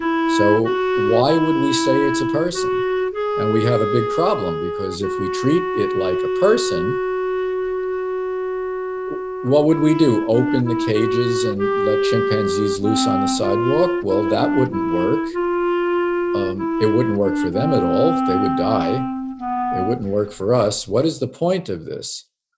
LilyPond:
\new Staff \with { instrumentName = "clarinet" } { \time 4/4 \tempo 4 = 96 e'4 fis'4 e'2 | fis'4 gis'2. | fis'1~ | fis'2.~ fis'8 e'8~ |
e'8 d'8 e'8 fis'4 g'4.~ | g'8 c'4 f'4 e'8 d'8 e'8~ | e'8 f'2 e'4 d'8 | c'2. b4 | }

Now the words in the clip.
So why would we say it's a person? And we have a big problem because if we treat it like a person what would we do? Open the cages and let chimpanzees loose on the sidewalk? Well that wouldn't work um, it wouldn't work for them at all they would die it wouldn't work for us what is the point of this